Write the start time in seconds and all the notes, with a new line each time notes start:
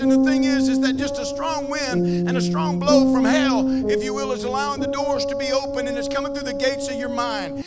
0.00 C4
0.97 C#4
1.90 F3
2.87 C4
3.81 G#3
4.77 C#4